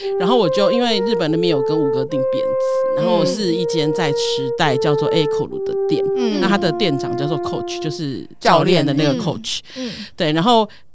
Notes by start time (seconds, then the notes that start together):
0.00 G4
0.41 C5
0.82 A#4
1.26 A4
2.09 C5
3.36 A#4
4.62 A4
5.50 G4
6.33 F4